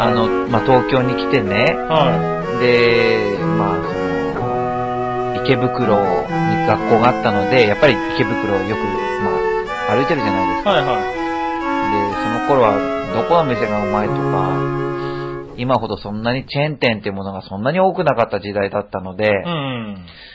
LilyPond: <<
  \new Staff \with { instrumentName = "flute" } { \time 4/4 \tempo 4 = 124 dis''8 cis''8 b'4 cis''4 dis''8 e''16 fis''16 | e''8 dis''8 cis''4 b'4 cis''4~ | cis''4 dis''2. | e''4 g''4 fis''2 |
gis''2 a''2 | gis''4 a''4 fis''4 gis''4 | a''4 gis''8 fis''8 e''4 dis''4~ | dis''4 cis''2. | }
  \new Staff \with { instrumentName = "viola" } { \time 4/4 fis'4 gis'4 fis'2 | gis'4 ais'4 b'4 gis'4 | ais'4 fis'2. | g'8 a'8 b'4 c''4 b'4~ |
b'4 cis''4. b'8 a'4 | d''4 cis''4 b'2 | cis''4 dis''4 cis''2 | c''4 gis'2. | }
  \new Staff \with { instrumentName = "clarinet" } { \time 4/4 b8 cis'8 dis'4 cis'4 b4~ | b4 fis'2 e'4 | cis'4 b2.~ | b4 e'2 dis'4 |
e'2 fis'2 | b'4 e'4 fis'4 e'4~ | e'4 dis'4 gis'4 a'4 | gis'8 fis'8 f'2. | }
  \new Staff \with { instrumentName = "double bass" } { \time 4/4 b8 ais8 gis4 ais4 b4 | e4 fis4 b4 e4 | fis4 b,2 b4 | g8 fis8 e4 a4 b4 |
e'8 dis'8 cis'8 b8 a8 gis8 fis4 | b4 cis'4 dis'4 e'4 | cis'4 c'4 cis'4 fis4 | gis4 cis2. | }
>>